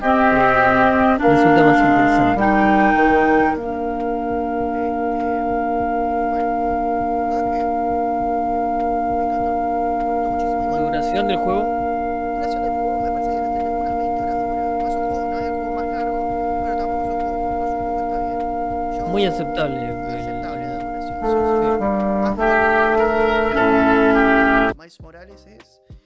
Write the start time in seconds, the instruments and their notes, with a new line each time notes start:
0.00 bassoon C4, clarinet C4, oboe G4, flute D#5
1.17 bassoon A#3, clarinet D4, oboe A#4, flute F5
1.77 bassoon G#3
2.35 bassoon G3, clarinet D#4, flute G5
2.94 bassoon D#3
3.54 bassoon A#3, clarinet D4, flute F5
21.20 bassoon A3
21.78 bassoon G3
22.36 bassoon A3, oboe G4, flute E5
22.99 oboe A#4
23.52 bassoon A2, clarinet C#4, oboe A4
24.13 oboe G4